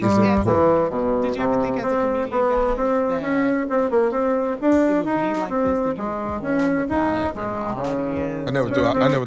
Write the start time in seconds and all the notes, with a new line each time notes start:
0.01 G3
0.45 E3
0.90 B2
1.36 C3
1.82 C4
2.30 B3
2.76 C4
3.21 C#4
3.69 C4
3.90 A#3
4.11 C4
4.61 D4
5.04 D#4
5.49 C4
5.97 G#3
6.41 C#4
6.88 D#4
7.34 G#3
7.75 C#3
8.69 C#4
8.92 C4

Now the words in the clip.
is as a- important. Did you ever think, as a comedian, guys, that it would be like this? That you would perform without Never. an audience? I never thought, do I never